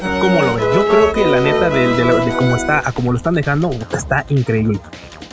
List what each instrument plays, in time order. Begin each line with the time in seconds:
0.00 bassoon F#3, horn C#4, violin A#4 F#5
0.57 bassoon G#3, horn G#4, violin B4 E5
0.87 bassoon A3, violin C#5
1.12 bassoon B3, horn F#4, violin B4 D#5
1.43 bassoon A3
1.67 bassoon G#3, horn E4, violin E5
1.98 bassoon E3
2.26 bassoon B2, violin F#5